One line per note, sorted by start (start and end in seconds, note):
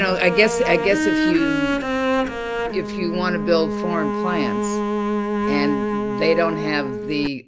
0.00 0.90 A#3
0.90 1.36 D#4
1.36 1.81 C#4
1.81 2.26 C4
2.27 2.70 A#3
2.70 7.24 G#3